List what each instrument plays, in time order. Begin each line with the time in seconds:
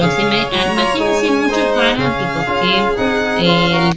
0.00 tuba C#3, trombone G#4, violin C#5 F5
0.51 tuba F#3, trombone F#4, violin A#5
0.75 trombone F4
0.97 tuba G#3, trombone D#4, violin G#5
1.24 trombone C#4
1.47 trombone D#4, violin C5
1.73 violin F#5
1.97 tuba C#3, trombone C#4, violin G#4 F5
2.46 tuba C#4, trombone F4
2.96 tuba C4, trombone D#4, violin F#5
3.43 tuba C#4, trombone F4, violin F5
3.71 trombone F#4, violin A#4